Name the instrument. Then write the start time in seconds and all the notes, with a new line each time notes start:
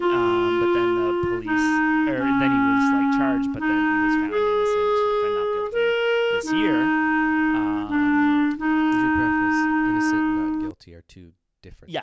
clarinet
0.00 F4
1.44 D#4
2.15 C#4
3.57 D#4
4.28 G#4
5.72 A#4
6.43 D#4
7.86 D4
8.57 D#4